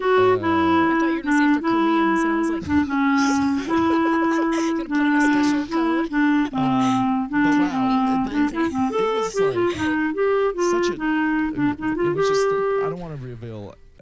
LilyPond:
\new Staff \with { instrumentName = "clarinet" } { \time 4/4 \tempo 4 = 148 fis'4 e'2 d'4 | e'2~ e'8 d'8 cis'4~ | cis'4 e'2. | d'2 e'4 d'4 |
c'2 d'4 c'4~ | c'8 d'8 e'8 c'8 a'4 g'8 f'8 | dis'4 g'4 f'4 dis'4~ | dis'8 d'8 dis'8 f'8 g'2 | }